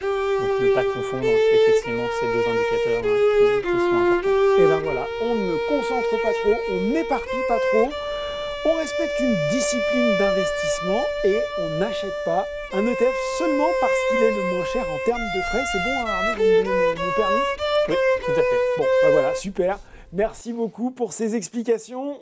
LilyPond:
\new Staff \with { instrumentName = "violin" } { \time 4/4 \tempo 4 = 99 g'2 a'4 ais'4~ | ais'4 gis'4 f'4 g'4 | ais'1 | c''4 d''2.~ |
d''1~ | d''4 c''2.~ | c''4 f''4. e''8 a'8 b'8 | cis''4 d''8 c''8 b'4 c''4 | }